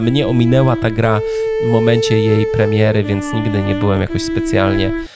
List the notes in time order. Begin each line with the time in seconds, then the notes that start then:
0.00 E4
1.01 A4
3.02 D4
4.09 E4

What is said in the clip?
Mnie ominęła ta gra w momencie jej premiery, więc nigdy nie byłem jakoś specjalnie